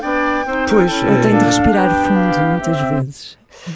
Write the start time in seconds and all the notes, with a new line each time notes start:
0.00 B3 D4 D5 G5
0.45 C4 D#4 C5
0.68 A#4
0.85 C#4 E4 A4
1.29 D4 F5
1.71 B3 G4 G5
2.15 F5
2.58 C4 E5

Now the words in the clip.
Pois, Ou tem de eh, respirar fundo muitas vezes